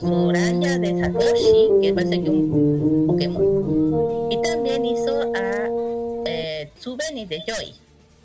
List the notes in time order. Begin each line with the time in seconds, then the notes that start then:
0.02 F3
1.14 A#3
1.42 A3
1.68 G3
1.95 F3
2.22 D#3
2.51 D3
2.80 D#3
3.07 F3
3.37 G3
3.66 D#3
3.91 A#3